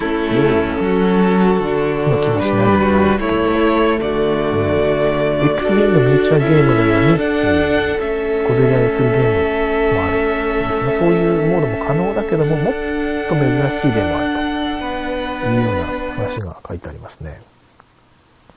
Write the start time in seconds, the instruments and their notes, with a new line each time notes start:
0.00 cello A3, viola C#4, violin E4 A4
0.80 cello F#3, violin F#4
1.59 cello D3, viola D4
2.39 cello G3, violin G4 B4
2.81 violin F#4
3.19 cello A3, viola A3, violin E4 C#5
4.00 cello D3, violin F#4 D5
5.57 cello D4, viola F#4, violin A4
6.37 cello C#4, viola E4, violin E5
7.18 cello D4, viola D4, violin F#5
7.99 cello A3, viola C#4, violin E5
12.39 cello D4, viola D4, violin F#5
14.80 cello B3, violin B4